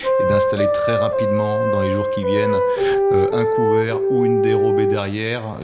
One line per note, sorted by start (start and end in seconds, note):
0.03 0.56 C5
0.56 1.12 D5
1.12 2.22 C5
2.22 2.77 B4
2.77 3.29 G4
3.29 3.85 A4
3.89 5.00 G4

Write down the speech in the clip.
et d'installer très rapidement dans les jours qui viennent euh, un couvert ou une dérobée derrière.